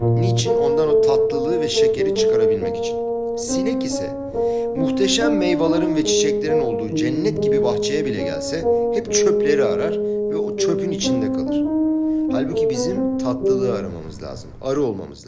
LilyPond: \new Staff \with { instrumentName = "tuba" } { \time 4/4 \tempo 4 = 139 ais,4 ais4 a4 ais4 | a8 g8 a4 ais2 | c'4 cis'4 ais4 c'4 | d'4 dis'4 gis4 ais4 |
dis4 gis2 cis'4 | ais4 gis2.~ | gis8 g4 c'4 d'8 dis'4~ | dis'8 c'8 a8 b8 c'4 g4 | }